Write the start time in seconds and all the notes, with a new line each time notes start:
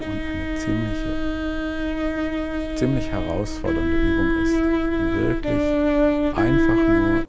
0.00 D#4
3.65 E4
5.42 D4
6.36 E4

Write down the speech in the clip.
und eine ziemliche, ziemlich herausfordernde Übung ist, wirklich einfach nur